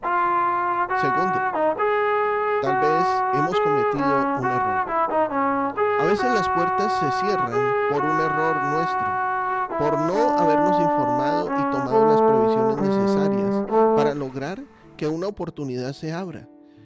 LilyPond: \new Staff \with { instrumentName = "trombone" } { \time 4/4 \tempo 4 = 136 f'2 fis'4. dis'8 | gis'2 fis'2 | gis'4 cis'4 fis'4 e'8 dis'8 | cis'4 gis'4 fis'2~ |
fis'4 gis'4 fis'2~ | fis'2 e'4 d'4~ | d'2 cis'4 a4~ | a4 g2 a4 | }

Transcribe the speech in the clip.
Segundo, tal vez hemos cometido un error. A veces las puertas se cierran por un error nuestro, por no habernos informado y tomado las previsiones necesarias para lograr que una oportunidad se abra,